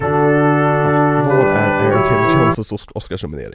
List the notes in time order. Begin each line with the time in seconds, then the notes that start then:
0.00 D3 D4 F#4 A4
1.28 G3 G4 B4
1.90 F#3 E4 C#5
2.24 E3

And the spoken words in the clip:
Ja. Var är Aaron Taylor Johnsons Os- Oscarsnominering?